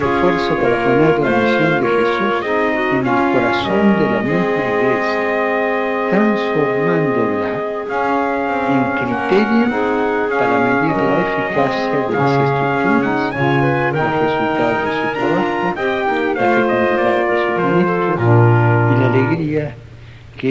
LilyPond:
<<
  \new Staff \with { instrumentName = "trumpet" } { \time 4/4 \tempo 4 = 99 cis''2 f''4 cis''4 | dis''4 f''4 dis''2~ | dis''1~ | dis''4 f''2 fis''4~ |
fis''4 f''4 dis''2 | f''4. fis''8 gis''4 g''4~ | g''8 gis''8 ais''4 g''4 f''8 dis''8 | d''4 c''4 ais'2 | }
  \new Staff \with { instrumentName = "clarinet" } { \time 4/4 gis'4 ais'4 c''4 ais'4 | gis'8 fis'8 f'4 ais'4 gis'4~ | gis'1~ | gis'2. ais'4 |
gis'2 ais'4 gis'4~ | gis'2 cis''8 b'8 ais'4~ | ais'2 dis''8 dis'8 c''4~ | c''8 ais'4 a'8 f'2 | }
  \new Staff \with { instrumentName = "saxophone" } { \time 4/4 f'1 | dis'4 cis'2 c'4~ | c'1~ | c'4 cis'2. |
dis'4 cis'2 c'4 | cis'4. dis'8 f'4 dis'4~ | dis'4 f'4 g'4 f'4~ | f'2 d'2 | }
  \new Staff \with { instrumentName = "double bass" } { \time 4/4 cis'4 ais4 a4 ais4 | c'4 cis'4 g4 gis4~ | gis1~ | gis4 cis'4 c'4 ais4 |
c'4 cis'4 fis4 gis4 | cis4 cis'4 cis4 dis4 | dis'4 d'4 c'8 ais8 a4 | ais4 f4 ais,2 | }
>>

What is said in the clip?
esfuerzo para poner la misión de Jesús en el corazón de la misma iglesia, transformándola en criterio para medir la eficacia de las estructuras, los resultados de su trabajo, la fecundidad de sus ministros y la alegría que